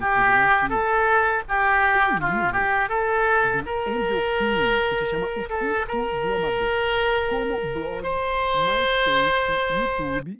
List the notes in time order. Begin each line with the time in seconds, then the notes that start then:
0.00 G4
0.69 A4
1.48 G4
2.20 F4
2.52 G4
2.88 A4
3.66 A#4
5.49 A4
5.87 A#4
8.03 C5